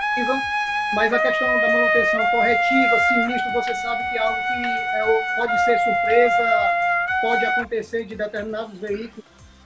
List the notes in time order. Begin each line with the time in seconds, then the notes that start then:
0.00 G#5
1.11 D#5
2.18 F5
3.28 F#5
5.47 F5
7.07 F#5